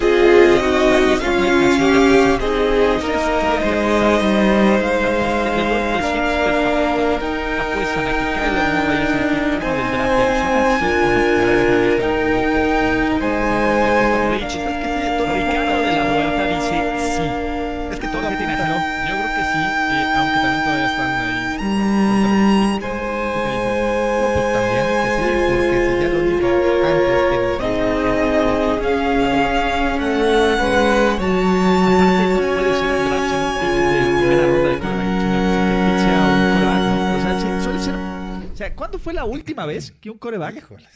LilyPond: <<
  \new Staff \with { instrumentName = "violin" } { \time 4/4 \tempo 4 = 50 dis''4 f''4 dis''2 | f''2 g''2 | gis''2 g''4 gis''4 | f''2. g''4~ |
g''2 ais''4 gis''4~ | gis''2 cis''4 dis''4 | f''4 fis''4 a''4 gis''4~ | gis''4 fis''2. | }
  \new Staff \with { instrumentName = "violin" } { \time 4/4 gis'8 fis'8 f'8 g'8 gis'8 ais'8 c''4~ | c''4 ais'2. | c''4 ais'2 c''4 | ais'1~ |
ais'2. c''4~ | c''2 ais'4 gis'4~ | gis'4 a'8 b'8 cis''2~ | cis''8 b'8 ais'2. | }
  \new Staff \with { instrumentName = "viola" } { \time 4/4 f'8 dis'8 cis'4 dis'2~ | dis'4 d'4 dis'2~ | dis'4 f'4 dis'2 | d'2. dis'4~ |
dis'1~ | dis'4 f'2 dis'4 | cis'2 fis'2 | f'4 cis'2. | }
  \new Staff \with { instrumentName = "cello" } { \time 4/4 c'4 cis'4 c'8 ais8 gis8 g8 | gis4 ais4 dis'4 d'4 | c'4 d'4 dis'4 gis4 | ais2. dis'4~ |
dis'2 g4 gis4~ | gis2 ais4 c'4 | cis'4 a8 gis8 fis4 cis'4 | cis4 fis2. | }
>>